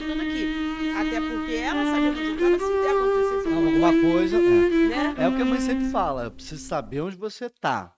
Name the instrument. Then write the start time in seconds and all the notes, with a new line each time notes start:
viola
0.00 D#4
1.71 D4
2.15 D#4
2.38 F4
2.59 G4
3.45 E4
4.31 F4
4.71 E4
4.93 D4
5.16 C4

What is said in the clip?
estando aqui. Até porque ela, sabendo onde eu tava, se der acontecesse alguma, Alguma coisa, coisa, é. né? É o que a mãe sempre fala, eu preciso saber onde você tá.